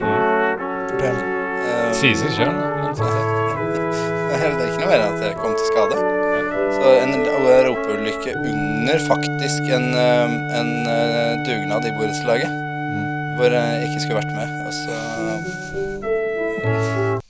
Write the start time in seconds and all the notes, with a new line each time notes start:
0.00 F#3 A3 C#4 F#4
0.58 C#4 F#4 A4
0.89 G3
1.19 F#3
2.09 E3
2.36 D3 D4
2.65 G#4
2.96 A2 E4 A4 C#5
3.55 E3 G#4 B4
5.36 A3 A4 C#5
5.93 F#3 D4 D5
6.50 G3 B4 E5
7.12 A3 A4
7.73 C#4
8.30 D3 D4 F#5
15.15 E3
15.42 F#3
15.72 G3
16.01 A3 E5
16.35 E4
16.62 A2 C#4 A4
16.94 G4